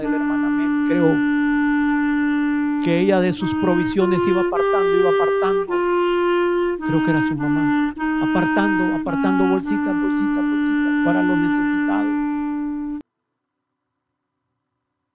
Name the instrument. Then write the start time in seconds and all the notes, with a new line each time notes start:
clarinet
0.00 D4
3.38 D#4
3.97 F4
4.53 G4
5.68 F4
6.78 D#4
7.35 D4
7.96 D#4
9.04 C#4
9.62 D4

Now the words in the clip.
de la hermana Mel. Creo que ella de sus provisiones iba apartando, iba apartando. Creo que era su mamá. Apartando, apartando bolsitas, bolsitas, bolsitas para los necesitados.